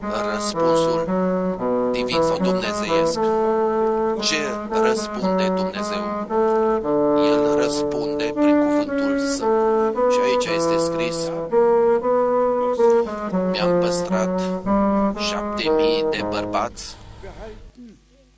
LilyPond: \new Staff \with { instrumentName = "bassoon" } { \time 4/4 \tempo 4 = 115 gis4 e4 fis4 b,4 | e8 fis8 gis8 e8 a2 | gis4 a8 gis8 fis4 gis4 | a4 d2. |
d'4 cis'4 a4 b4 | e2 ais4 b4~ | b8 ais8 gis8 fis8 f4 fis4 | g4 gis4 dis4 gis,4 | }